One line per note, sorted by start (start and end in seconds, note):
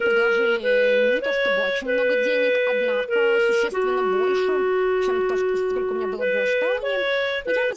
0.00 0.60 A#4
0.62 1.21 B4
1.21 1.83 C#5
1.85 3.08 B4
3.08 3.70 A#4
3.71 6.18 F#4
6.18 6.80 B4
6.82 7.43 C#5
7.45 7.73 B4